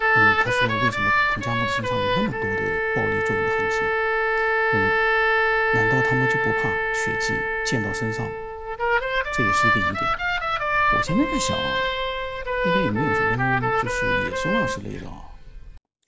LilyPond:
\new Staff \with { instrumentName = "oboe" } { \time 4/4 \tempo 4 = 130 a'4 b'8 cis''8 d''4 cis''4 | b'4 a'2.~ | a'1~ | a'1~ |
a'2. ais'8 c''8 | d''4. e''8 f''8 e''8 d''4 | c''2. b'4 | a'4 g'8 a'8 b'4 c''4 | }